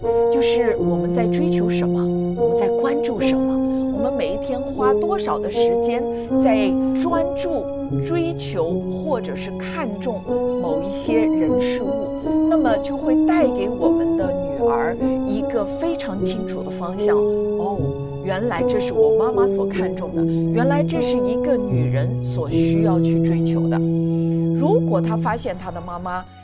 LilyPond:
\new Staff \with { instrumentName = "tuba" } { \time 4/4 \tempo 4 = 76 ais4 f2 ais4 | c'4 cis'4 gis4 ais4 | c'4 cis'4 cis4 fis4~ | fis4 b8 cis'8 dis'8 b8 cis'8 dis'8 |
cis'8 dis'8 b8 e'8 cis'8 ais8 c'8 cis'8~ | cis'8 fis4 gis4 cis4 b8 | a8 g8 fis8 e4 b4 b,8~ | b,8 e2.~ e8 | }